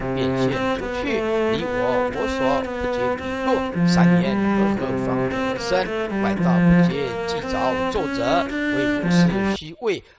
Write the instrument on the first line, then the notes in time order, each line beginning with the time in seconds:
cello
0.00 C3
0.52 C4
0.79 B3
1.06 A3
1.59 B3
2.14 C4
2.64 B3
3.19 C4
3.75 F3
4.23 G3
4.79 C3
5.31 C4
5.56 A#3
5.86 A3
6.09 G3
6.39 F3
6.91 A#3
7.42 C4
7.96 C#4
8.50 D4
9.02 F3
9.31 G3